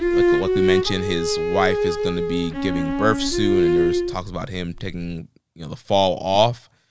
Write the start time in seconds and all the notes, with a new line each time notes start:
0.00 F4
0.42 F#4
0.84 G#4
2.52 C#4
3.31 F4